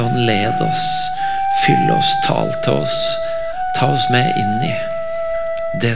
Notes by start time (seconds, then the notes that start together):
0.00 F#5
1.14 G5
2.34 E5
3.52 F#5
4.65 E5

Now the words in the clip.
Ånd, led oss, fyll oss, tal til oss. Ta oss med inn i det